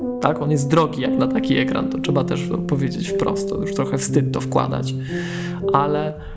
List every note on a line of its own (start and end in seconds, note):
0.00 1.02 B3
1.03 2.04 C4
2.04 3.06 F3
3.06 4.07 G3
4.07 5.08 C3
5.08 5.59 F3
5.61 6.10 G3